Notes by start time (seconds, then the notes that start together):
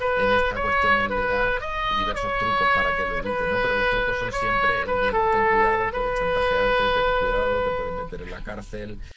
0.00 B4
0.55 C#5
1.09 B4
1.60 D#5
2.14 C#5
3.25 B4
4.31 C#5
4.86 B4
5.12 A4
5.92 B4